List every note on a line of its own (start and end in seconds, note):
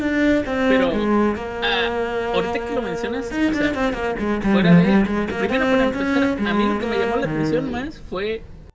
0.00 0.44 D4
0.46 0.89 C4
0.92 1.35 G#3
1.35 3.30 A#3
3.30 3.52 D#4
3.53 3.74 D4
3.74 3.93 C4
3.93 4.15 A#3
4.19 4.41 G#3
4.43 4.62 G3
4.62 4.83 F3
4.83 5.05 G3
5.06 5.28 G#3
5.30 5.49 A#3
5.49 5.93 C4
5.93 6.37 C#4
6.38 6.81 G#3
6.81 7.23 A#3
7.23 7.67 D#3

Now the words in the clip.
Pero ah, ahorita que lo mencionas, o sea, fu- fuera de. Primero, para empezar, a mí lo que me llamó la atención más fue.